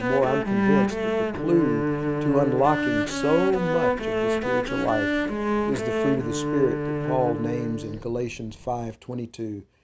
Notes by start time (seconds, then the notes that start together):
0.00 B3
0.24 A3
0.45 G3
0.90 A3
1.36 D3
2.64 D4
3.10 C#4
3.53 B3
3.98 A3
4.42 B3
4.66 C#4
4.88 D4
5.28 G#3
5.77 A3
6.18 D3